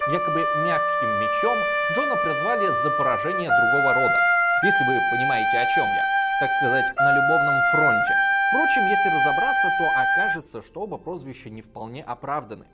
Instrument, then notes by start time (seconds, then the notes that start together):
trumpet
0.00 D5
3.48 F5
4.62 G5
6.96 F5
8.06 G5